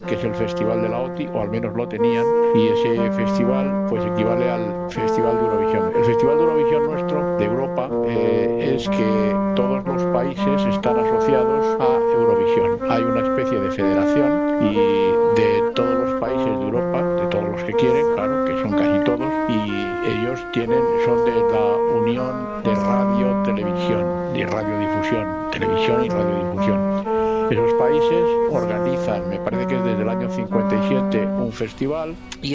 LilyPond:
\new Staff \with { instrumentName = "bassoon" } { \time 4/4 \tempo 4 = 61 f2 ais4 g4 | f4 a4 ais4 f4 | ais,4 g4 f8 g8 a4 | ais4 c'4 d'4 ais4 |
c'8 c8 f4 ais8 c'8 d'8 dis'8 | f'4 ais4. gis8 g4 | f4 dis'4 a8 f8 g8 a8 | ais4 f4 fis4 g4 | }